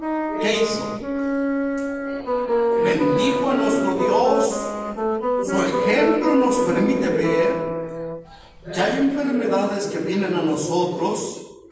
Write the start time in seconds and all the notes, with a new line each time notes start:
0.00 D#4
0.51 G#3
1.00 C#4
2.24 B3
2.47 A#3
2.98 B3
3.47 C#4
3.96 B3
4.23 A3
4.49 G#3
4.95 A3
5.20 B3
5.46 C#4
5.70 B3
5.94 A3
6.20 B3
6.69 B2
7.21 E3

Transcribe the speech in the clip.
¿Qué hizo? Bendijo a nuestro Dios. Su ejemplo nos permite ver que hay enfermedades que vienen a nosotros